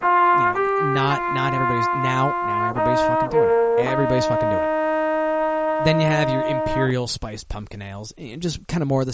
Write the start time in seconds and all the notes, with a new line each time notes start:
0.02 F4
0.54 G4
1.09 F4
2.76 D#4
3.30 A#3
3.86 D#4